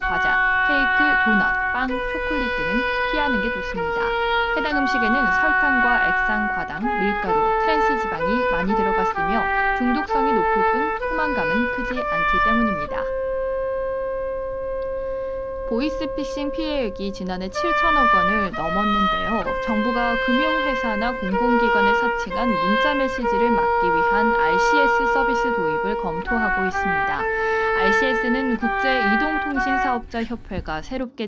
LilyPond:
\new Staff \with { instrumentName = "oboe" } { \time 4/4 \tempo 4 = 64 fis'2 b'2 | ais'4 fis'2~ fis'16 gis'8 a'16~ | a'8. b'8 a'8 g'4 a'4 b'16~ | b'8. d''4 c''2~ c''16~ |
c''2~ c''8. d''4 dis''16~ | dis''8. c''2 ais'4 c''16~ | c''8. ais'2.~ ais'16 | fis'8 g'8 a'4. g'4 fis'8 | }